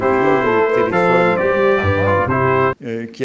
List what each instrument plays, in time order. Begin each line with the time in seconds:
0.00 tuba C4, trombone E4, horn G4, trumpet C5
0.23 tuba B3
0.43 tuba A3, horn A4
0.67 horn B4
0.90 tuba F3, trombone A4, horn C5, trumpet F5
1.37 tuba G3, trombone G4, trumpet D5
1.81 tuba G2, horn B4
2.05 trombone F4
2.26 tuba C3, trombone E4, horn G4, trumpet C5